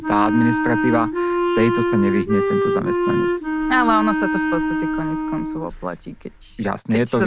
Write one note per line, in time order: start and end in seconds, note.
0.00 1.12 D#4
1.12 2.25 F4
2.25 2.82 G4
2.82 3.39 F4
3.40 5.66 D#4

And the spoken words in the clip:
Tá administratíva, tejto sa nevyhne tento zamestnanec. Ale ono sa to v podstate konec koncov oplatí, keď, Jasne, keď je to sa